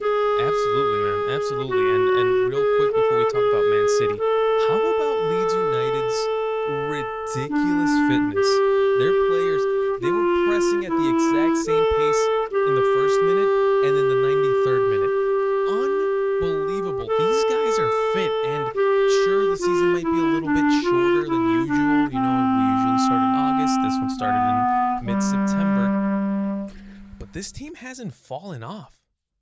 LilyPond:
\new Staff \with { instrumentName = "clarinet" } { \time 4/4 \tempo 4 = 72 gis'2 fis'4 gis'8 a'8 | gis'4 a'2.~ | a'4 d'4 g'2 | f'4 e'4 a'4 g'4~ |
g'1~ | g'8 a'2 g'4 f'8 | e'8 d'8 f'8 e'8 d'8 c'4.~ | c'4 b4 g2 | }